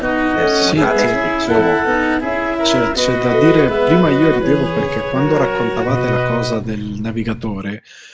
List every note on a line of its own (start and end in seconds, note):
0.00 0.37 B3
0.00 0.37 D#4
0.00 0.75 F#4
0.00 0.74 D#5
0.37 0.73 A3
0.37 0.77 C#4
0.75 1.12 G#3
0.75 1.12 B3
0.75 1.48 G#4
0.75 1.47 E5
1.12 1.48 C#4
1.12 1.85 E4
1.47 1.85 A3
1.47 2.20 A4
1.47 2.20 F#5
1.85 2.21 B3
1.85 2.20 D#4
2.20 2.95 C#4
2.20 2.93 E4
2.20 2.57 G#4
2.20 2.96 E5
2.58 2.95 A#4
2.94 3.30 B3
2.94 3.67 F#4
2.94 5.15 B4
2.94 3.69 D#5
3.30 3.66 A3
3.67 4.04 G#3
3.67 4.05 B3
3.67 4.03 E5
4.03 4.39 F#3
4.03 4.41 F#4
4.03 4.39 D#5
4.39 4.76 E3
4.39 5.14 G#4
4.39 5.86 C#5
4.77 5.12 C#3
5.12 5.85 F#3
5.12 6.61 F#4
5.12 5.85 A#4
5.85 6.61 B2
5.85 6.58 B4
5.85 6.60 D#5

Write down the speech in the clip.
eh, siamo sì, già adesso in questo mondo. C'è, c'è, da dire, prima io ridevo perché quando raccontavate la cosa del navigatore,